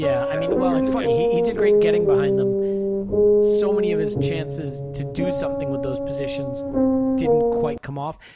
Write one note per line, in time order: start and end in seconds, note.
0.00 0.52 C#4
0.55 1.03 C4
1.03 1.55 A#3
1.57 2.03 G#3
2.03 3.07 G3
3.11 4.14 G#3
4.15 5.17 C#3
5.17 6.72 C#4
6.73 7.24 C4
7.24 7.75 A#3